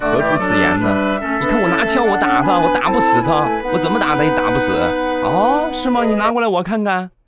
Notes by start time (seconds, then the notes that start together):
0.00 D3 A3 F#4 D5
0.18 E3 G4
0.37 F#3 D4 A4
0.80 G3 B4 E5
1.20 A3 C#4 A4
1.39 B3 D4
1.61 C#4 E4
1.82 A3 C#4
2.01 D4 F#5
2.20 C#4
2.41 B3 B4 G#5
2.83 C4 E4 A4 A5
3.21 B3 B4 G#5
3.43 A3
3.60 B3 D#4 F#5
5.94 G#4 D#5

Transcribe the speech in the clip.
何出此言呢？你看我拿枪我打他，我打不死他，我怎么打他也打不死。哦，是吗？你拿过来我看看。